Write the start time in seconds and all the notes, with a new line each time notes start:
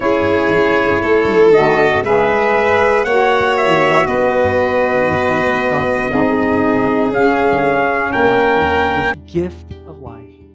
0.00 C#4 E4 G#4 C#5
1.01 A3 A4
1.52 F#4 D#5
2.03 G#3 G#4 B4 E5
3.04 A#3 F#4 C#5 F#5
3.56 E5
4.06 B3 B4 D#5
6.10 C4 D#4 G#4
7.09 C#4 F5
8.12 A#3 A#4 G5